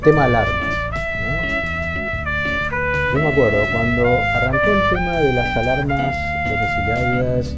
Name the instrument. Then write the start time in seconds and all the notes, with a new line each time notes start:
trumpet
0.01 D5
0.91 E5
2.25 D5
2.71 B4
3.15 E5
4.04 F5
4.52 D5
4.94 G5
5.89 F5